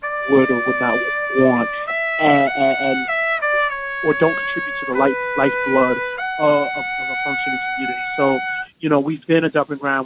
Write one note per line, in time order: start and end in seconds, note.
0.02 1.86 D5
1.86 2.47 E5
2.47 3.08 F#5
3.08 3.39 E5
3.41 3.69 D5
3.69 4.93 C#5
4.93 6.17 B4
6.17 8.64 F#5